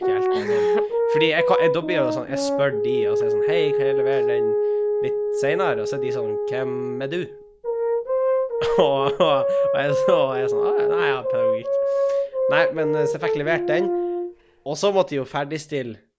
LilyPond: \new Staff \with { instrumentName = "horn" } { \time 4/4 \tempo 4 = 134 fis'4 gis'4 ais'4 b'4 | dis'4 cis'4 gis'2~ | gis'1~ | gis'1~ |
gis'4 ais'4 c''4 ais'4 | gis'8 cis''4. c''4 gis'4~ | gis'4 c''4 cis''4. c''8~ | c''8 ais'4 a'8 f'2 | }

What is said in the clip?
ikke helt er sånn. Fordi jeg, kan, jeg, da blir det sånn, jeg spør de, og så er jeg sånn, hei, kan jeg levere den litt senere? Og så er de sånn, hvem er du? og, og, og, jeg, så, og jeg er sånn, «Å, nei, jeg har pedagogikk. Nei, men eh, så jeg fikk levert den, og så måtte jeg jo ferdigstille